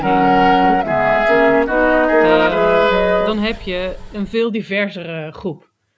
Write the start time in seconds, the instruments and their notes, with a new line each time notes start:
0.00 bassoon F#3, clarinet C#4, oboe A#4, flute F#5
0.82 bassoon G#3, clarinet B3, oboe G#4, flute E5
1.27 bassoon A#3, clarinet C#4
1.66 bassoon B3, clarinet D#4, oboe F#4, flute D#5
2.07 bassoon A#3, oboe G#4
2.29 oboe A#4
2.49 bassoon G#3, clarinet G#4, oboe B4, flute E5
2.89 bassoon F#3, flute D#5